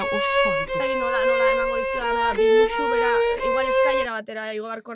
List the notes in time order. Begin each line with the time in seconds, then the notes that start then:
0.00 C#5
0.67 C5
2.00 A#4
2.36 A4
2.69 A#4
3.38 C5